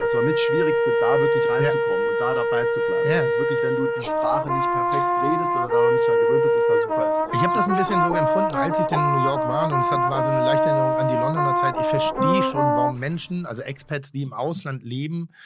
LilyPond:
\new Staff \with { instrumentName = "trombone" } { \time 4/4 \tempo 4 = 148 ais'1~ | ais'1~ | ais'2 dis'4 f'4~ | f'2 ais'2~ |
ais'4 dis'4 f'4 fis'8 f'8 | dis'4 cis'8 dis'8 f'4 dis'4 | f'4 dis'2. | f'4 dis'4 c'4 d'4 | }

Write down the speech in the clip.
Das war mit Schwierigste, da wirklich reinzukommen und da dabei zu bleiben. Ja. Das ist wirklich, wenn du die Sprache nicht perfekt redest oder da noch nicht dran gewöhnt bist, ist das super. Ich habe das ein bisschen so empfunden, als ich denn in New York war und es hat, war so eine leichte Erinnerung an die Londoner Zeit. Ich verstehe schon, warum Menschen, also Expats, die im Ausland leben,